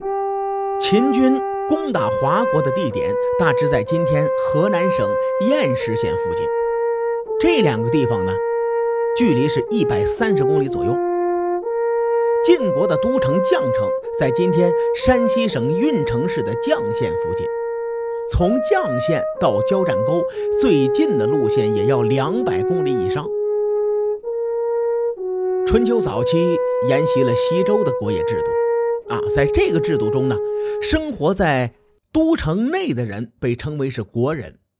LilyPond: \new Staff \with { instrumentName = "horn" } { \time 4/4 \tempo 4 = 62 g'2 c''4 b'4 | c''2 ais'4. a'8 | ais'2 gis'8 g'8 f'4 | ais'4 c''4. ais'4 c''8 |
ais'2. dis''4 | c''4 gis'2 fis'4 | gis'4 ais'4 fis'4 b'4~ | b'4 ais'4 gis'2 | }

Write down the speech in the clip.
秦军攻打华国的地点大致在今天河南省偃师县附近。这两个地方呢，距离是一百三十公里左右。晋国的都城绛城在今天山西省运城市的绛县附近，从绛县到交战沟最近的路线也要两百公里以上。春秋早期沿袭了西周的国业制度，啊，在这个制度中呢，生活在都城内的人被称为是国人，